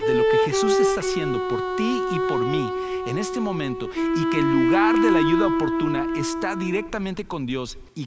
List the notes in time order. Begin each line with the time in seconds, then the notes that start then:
0.00 A4
0.50 G4
1.01 F#4
3.94 E4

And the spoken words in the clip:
de lo que Jesús está haciendo por ti y por mí en este momento y que el lugar de la ayuda oportuna está directamente con Dios y